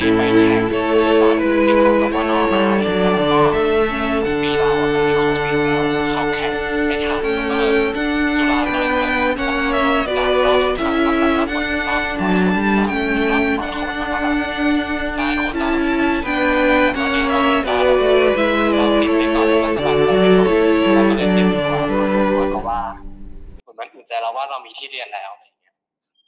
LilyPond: <<
  \new Staff \with { instrumentName = "violin" } { \time 4/4 \tempo 4 = 85 a'4 cis''4 b'4 cis''4 | d''4 e''4 fis''2~ | fis''2~ fis''16 g''4 fis''8.~ | fis''16 g''4 fis''8 e''8 d''4 e''8.~ |
e''16 fis''4 a''4 g''4 fis''8.~ | fis''4. g''8 a''4 g''4 | fis''8 e''8 d''4 e''8 d''8 cis''4 | d''4 cis''4 d''4 b'4 | }
  \new Staff \with { instrumentName = "violin" } { \time 4/4 e'4 a'4 b'4 a'4~ | a'1~ | a'1~ | a'16 b'4 cis''4 b'4 a'8.~ |
a'1~ | a'2. b'4 | cis''4 b'2 a'4~ | a'2.~ a'8 g'8 | }
  \new Staff \with { instrumentName = "viola" } { \time 4/4 cis'4 e'2. | d'4. cis'8 d'2~ | d'2~ d'16 a4 d'8.~ | d'4~ d'16 cis'4 fis'4 e'8.~ |
e'16 d'2 cis'4 d'8.~ | d'2 e'4 d'4 | cis'4 fis'4 e'2 | fis'4 e'4 d'2 | }
  \new Staff \with { instrumentName = "cello" } { \time 4/4 a,4 a4 gis4 a8 g8 | fis8 d8 a4 d2~ | d4~ d16 d'4 cis'4 d'8.~ | d'16 b4 ais4 b4 cis'8.~ |
cis'16 d'4 fis8 g8 a4 d'8.~ | d'2 cis'4 b4 | ais4 b8 a8 gis4 a4 | d8 fis8 a8 g8 fis8 d8 g4 | }
>>